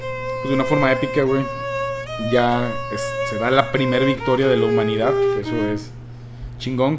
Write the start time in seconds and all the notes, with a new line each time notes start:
0.00 C5
1.27 C#5
2.06 D#5
2.50 C#5
3.75 C5
4.18 A#4
4.41 G#4
5.01 G4
5.43 D#4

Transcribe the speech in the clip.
pues de una forma épica, güey. Ya es- se da la primer victoria de la humanidad, que eso es chingón.